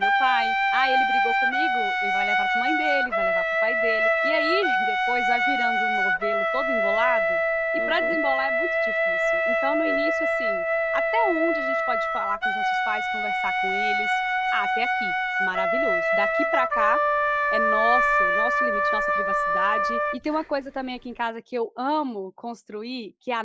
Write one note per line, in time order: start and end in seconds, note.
0.00 1.51 G5
1.51 3.07 F#5
3.11 4.62 E5
4.62 6.18 F#5
6.20 12.41 E5
12.41 15.53 F#5
15.54 16.70 E5
16.70 20.21 D5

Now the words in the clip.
meu pai. Ah, ele brigou comigo, ele vai levar para mãe dele, vai levar para o pai dele. E aí, depois vai virando um novelo todo embolado. E uhum. para desembolar é muito difícil. Então, no início, assim, até onde a gente pode falar com os nossos pais, conversar com eles? Ah, até aqui. Maravilhoso. Daqui para cá é nosso, nosso limite, nossa privacidade. E tem uma coisa também aqui em casa que eu amo construir, que é a